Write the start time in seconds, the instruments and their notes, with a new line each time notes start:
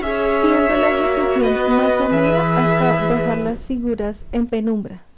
0.00 cello C#4, viola G#4, violin E5
0.06 violin C#5
0.71 cello A#3, viola F#4
1.40 cello B3, violin B4 D#5
2.09 cello E3, viola G#4, violin E5